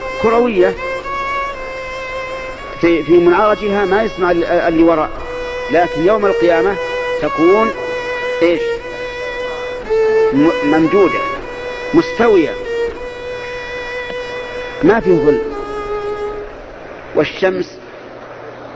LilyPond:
\new Staff \with { instrumentName = "viola" } { \time 4/4 \tempo 4 = 116 c''4 ais'8 c''8 cis''4 c''4~ | c''4 cis''2.~ | cis''2 b'2 | ais'4 b'4 cis''4 b'4~ |
b'8 ais'8 b'2 a'4 | b'4 cis''4 b'2~ | b'8 ais'8 b'2.~ | b'4 a'4 gis'2 | }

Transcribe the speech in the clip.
كروية. في في منعرجها ما يسمع اللي وراء. لكن يوم القيامة تكون إيش؟ ممدودة مستوية. ما في ظل. والشمس